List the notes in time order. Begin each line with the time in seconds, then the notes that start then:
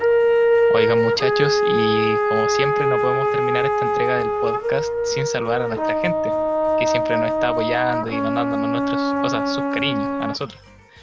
0.00 A#4
1.19 G#4
4.61 A#4
5.76 D#4
8.07 C#4